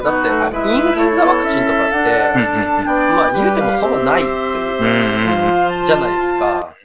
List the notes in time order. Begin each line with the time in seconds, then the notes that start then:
0.00 B3 D#4 F#4 B4
0.26 A3
0.51 G#3 E4 B4 E5
0.94 A3 A4 C#5
1.22 B3
1.43 C#4 E5
1.91 D4 F#5
2.40 A5
2.85 B3 D5 G5
3.31 G3 G4 B4
3.58 F5
3.78 C4 C5 E5
5.23 F3 F4 F5
5.68 A5
6.17 F4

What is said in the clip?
だって、はいインフルエンザワクチンとかって、うんうんまあ言うてもそんなないというか、うん。うんうんじゃないですか。